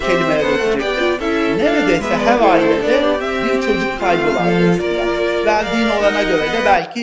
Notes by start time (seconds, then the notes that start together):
0.00 C4 G4 C5 E5
0.38 B3 A4 F#5
0.59 A3
0.78 B3 G4 D5 G5
0.98 F4
1.18 C#4 E4 A4 E5
1.61 D4 F5
1.98 G#3 B3 B4 E5
2.18 D5
2.38 A3 E4 A4 C5
2.80 B3 D4 D5
3.02 G4
3.18 C4 E5
3.59 G5
3.98 A3 F4 F5
4.38 F3 F4 A4
4.78 A#3 A#4 D5
5.58 A#4 D5 F5
5.99 D#4 D#5 F#5
6.38 B3 B4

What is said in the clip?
kelimeye dökecektim. Neredeyse her ailede bir çocuk kaybı vardı eskiden. Verdiğin orana göre de belki